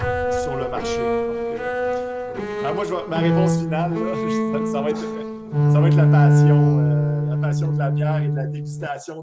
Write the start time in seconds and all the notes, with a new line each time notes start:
0.00 B3
0.79 A#3
1.57 B3
2.37 G#3
3.15 E3
3.94 A3
5.52 D3